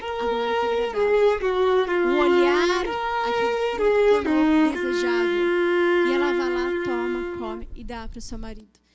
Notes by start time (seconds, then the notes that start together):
0.00 A#4
0.93 G#4
1.41 F#4
1.87 F4
2.85 A#4
3.78 G#4
4.25 D#4
4.74 F4